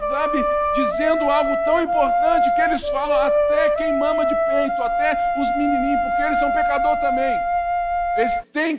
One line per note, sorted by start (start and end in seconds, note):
0.00 0.90 D5
0.90 1.84 E5
1.85 2.78 F5
2.82 3.75 D5
3.75 4.67 E5
4.67 8.42 F5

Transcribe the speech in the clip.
sabe, dizendo algo tão importante que eles falam até quem mama de peito, até os menininhos, porque eles são pecador também. Eles têm